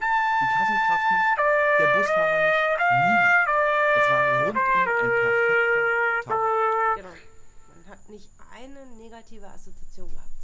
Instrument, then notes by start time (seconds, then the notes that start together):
trumpet
0.00 A5
1.37 D5
2.07 D#5
2.78 F5
3.46 D5
4.55 C5
4.86 A#4
6.29 A4